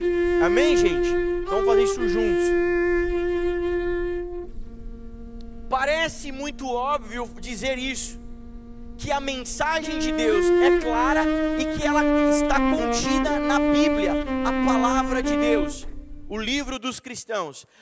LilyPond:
\new Staff \with { instrumentName = "viola" } { \time 4/4 \tempo 4 = 122 f'2. g'4 | f'1~ | f'4 ais2.~ | ais1~ |
ais1 | dis'4 f'4 dis'2 | d'4. c'8 ais8 c'8 d'4~ | d'4 c'2 d'4 | }